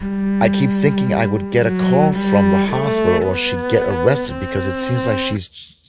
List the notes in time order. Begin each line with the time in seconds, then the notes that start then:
0.00 G3
1.60 F#3
2.14 G3
2.69 A3
3.22 B3
4.29 C4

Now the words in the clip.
I keep thinking I would get a call from the hospital or she'd get arrested because it seems like she's.